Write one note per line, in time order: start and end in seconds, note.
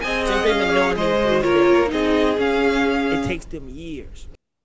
0.00 0.47 C4
0.00 1.22 G#4
0.00 0.70 D#5
0.00 0.24 G#5
0.26 0.47 F#5
0.47 0.94 C#4
0.47 0.95 F5
0.70 0.94 C#5
0.95 1.43 G#3
0.95 1.43 C5
0.95 1.41 D#5
1.24 1.43 F#4
1.41 1.92 A#3
1.41 1.86 F4
1.41 1.91 A#4
1.41 1.89 C#5
1.86 2.38 C4
1.86 2.34 D#4
1.86 3.35 G#4
1.86 2.39 D#5
2.37 3.32 C#4
2.37 3.33 C#4
2.37 3.35 F5